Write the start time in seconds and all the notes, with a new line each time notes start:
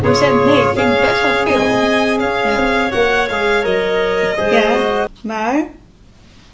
0.00 C#3 F4 G#4 C#5
0.75 C#4 G#4 C#5 F5
1.45 C4 D#5 G#5
2.19 C#4 C#5 F5
2.56 C4
2.91 A#3 F#4 F#5
3.29 G#3 G#4 F5
3.62 F#3 A#4 D#5
4.37 G#3 G#4 C5
4.73 F#4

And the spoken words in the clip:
70% nee vind ik best wel veel. Ja. Ja, maar...